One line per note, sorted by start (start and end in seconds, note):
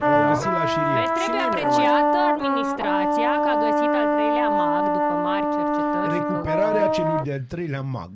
0.01 0.41 D4
0.42 1.61 E4
1.61 2.38 D4
2.38 2.79 C#4
2.83 6.45 D4
6.45 7.24 D#4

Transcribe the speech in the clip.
L-au Da. găsit la șirie. Vezi, trebuie nimeni nu mai- apreciată administrația că a găsit al treilea mag după mari cercetări și Recuperarea căutări. celui de-al treilea mag.